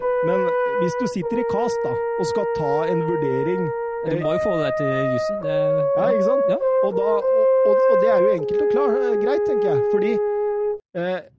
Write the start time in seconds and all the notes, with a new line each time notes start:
0.00 B4
1.21 A#4
4.21 D#5
5.41 C#5
6.60 C5
6.92 A#4
7.21 C5
8.38 G#4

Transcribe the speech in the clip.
men, hvis du sitter i KAS da, og skal ta en vurdering Du må jo få det til jussen. Ja. ja. ikke sant? Ja. Og, da, og, og, og, det er jo enkelt og klar, eh, greit, tenker jeg. Fordi eh,